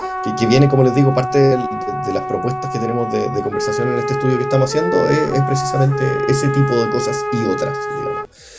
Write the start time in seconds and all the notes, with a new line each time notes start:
0.00 F#4
3.51 G#4
4.69 A4
5.30 F#4
5.89 G#4